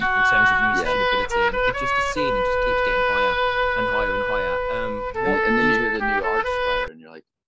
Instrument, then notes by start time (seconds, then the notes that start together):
oboe
0.00 F#4
0.84 B4
1.30 A#4
1.52 B4
1.73 C#5
2.15 B4
5.14 A4
5.99 G4
6.22 A4
6.44 B4